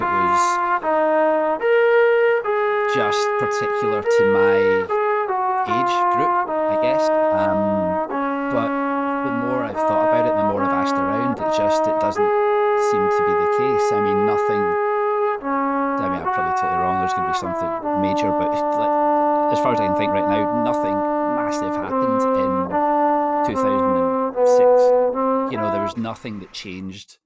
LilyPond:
\new Staff \with { instrumentName = "trombone" } { \time 4/4 \tempo 4 = 74 f'4 dis'4 ais'4 gis'4~ | gis'4 ais'4 gis'8 fis'8 f'4 | dis'2 cis'2 | dis'4 cis'4 dis'4 gis'4~ |
gis'2. cis'4 | fis'4. e'8 d'2~ | d'2. c'4 | d'4 c'4 b4 c'8 e'8 | }